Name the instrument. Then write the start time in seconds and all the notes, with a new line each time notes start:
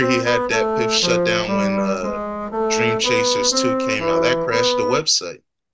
bassoon
0.00 C4
0.24 B3
0.50 A3
1.01 F3
1.46 G3
2.02 G#3
2.50 A3
3.02 B3
3.50 C4
3.98 E3
4.49 B3